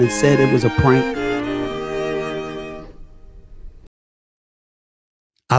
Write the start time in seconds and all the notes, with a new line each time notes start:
0.00 G#3 D#4 C5 G#5
0.58 A#3 A#4 G5
0.87 C4
1.13 A#2 D4 G#4 F5
1.43 G4 D#5
1.69 D#3 A#3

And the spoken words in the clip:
and said it was a prank. I